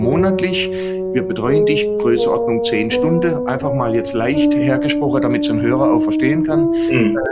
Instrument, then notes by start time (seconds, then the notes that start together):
tuba
0.00 F#3
1.45 G#3
2.16 A#3
2.89 B3
3.60 C#4
4.33 D4
5.75 D#4
6.51 E4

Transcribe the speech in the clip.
monatlich wir betreuen dich, Größenordnung zehn Stunden, einfach mal jetzt leicht hergesprochen, damit es ein Hörer auch verstehen kann. Mhm.